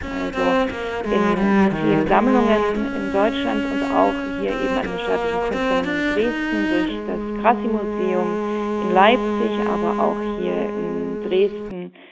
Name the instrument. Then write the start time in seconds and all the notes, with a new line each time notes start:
cello
0.02 C#4
0.33 C4
0.70 A#3
1.04 G#3
1.37 G3
1.71 D#3
2.09 G#3
2.75 C#4
4.48 C4
4.85 A#3
5.52 C4
5.84 D4
6.22 D#4
6.88 G#3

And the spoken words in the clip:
Also in vielen Sammlungen in Deutschland und auch hier eben an den staatlichen Kunstsammlungen Dresden durch das Grassi-Museum in Leipzig, aber auch hier in Dresden